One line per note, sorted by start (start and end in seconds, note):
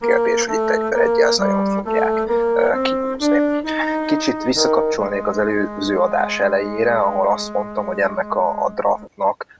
0.01 0.46 A#3
0.47 0.92 A3
0.93 1.37 A#3
1.37 1.83 G3
1.84 2.27 A3
2.27 2.72 A#3
2.72 3.17 C4
3.20 3.63 D4
3.63 4.54 D#4
4.55 4.97 D#3
4.97 9.06 G#3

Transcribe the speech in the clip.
kérdés, hogy itt egy per egyel zajon fogják kihúzni. Kicsit visszakapcsolnék az előző adás elejére, ahol azt mondtam, hogy ennek a, a draftnak